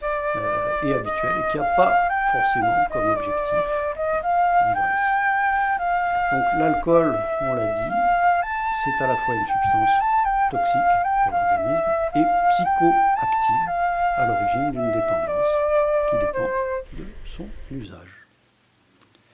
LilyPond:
\new Staff \with { instrumentName = "flute" } { \time 4/4 \tempo 4 = 114 d''2 dis''4 f''4 | g''4 f''8 dis''8 d''4. dis''8 | f''4 g''2 f''4~ | f''4 e''2 f''4 |
a''2 g''4 a''8 g''8 | f''4 g''8 f''8 e''4 f''4 | g''4 a''4 f''2 | e''4 d''2 c''4 | }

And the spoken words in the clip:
euh, et habituelle, et qui n'a pas forcément comme objectif l'ivresse. Donc l'alcool, on l'a dit, c'est à la fois une substance toxique pour l'organisme et psychoactive à l'origine d'une dépendance qui dépend de son usage.